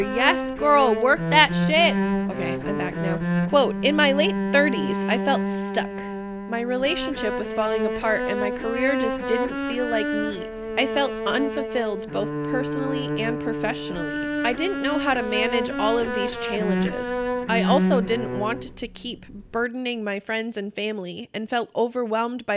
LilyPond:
\new Staff \with { instrumentName = "cello" } { \time 4/4 \tempo 4 = 103 c'4 a4 e8 f8 g4 | c8 d8 e8 f8 g2~ | g2.~ g8. c'16~ | c'16 b8 a4 b4 c'4 b16~ |
b16 cis'8 d'4 a2~ a16~ | a8. d2.~ d16 | d'4 cis'4 b4 cis'8 b8 | ais8 fis8 b4 fis4 b,4 | }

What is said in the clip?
Yes, girl. Work that shit. Okay, I'm back now. Quote In my late 30s, I felt stuck. My relationship was falling apart and my career just didn't feel like me. I felt unfulfilled both personally and professionally. I didn't know how to manage all of these challenges. I also didn't want to keep burdening my friends and family and felt overwhelmed by